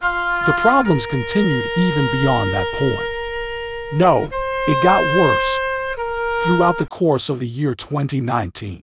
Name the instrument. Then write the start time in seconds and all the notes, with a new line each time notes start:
oboe
0.01 F4
0.84 A#4
4.31 C5
5.97 A#4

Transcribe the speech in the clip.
The problems continued even beyond that point. No, it got worse. Throughout the course of the year 2019,